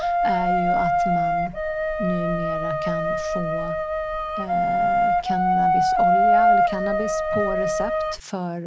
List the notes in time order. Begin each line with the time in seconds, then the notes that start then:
0.00 F5
1.53 D#5
4.47 F5
5.22 F#5
5.96 F5
6.67 D#5